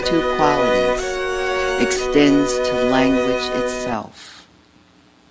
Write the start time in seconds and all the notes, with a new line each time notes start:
0.00 B3 F#4 B4 D#5
0.98 A#3 C#5 F#5
1.97 B3 B4 D#5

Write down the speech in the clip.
two qualities extends to language itself.